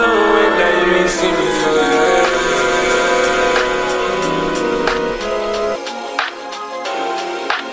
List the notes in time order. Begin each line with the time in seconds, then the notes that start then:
0.00 A3 E4 A4 C#5
0.56 G#3 F#4 D#5
0.84 F#3
1.13 G#3 E4 B4 E5
1.44 D#4 G#5
1.72 A#3 C#4 C#5 F#5
2.01 F#4
2.30 B3 B4 D#5
4.58 A#3
5.19 G#3 G#4 E5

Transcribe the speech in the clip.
on a wave that you ain't seen before, yeah.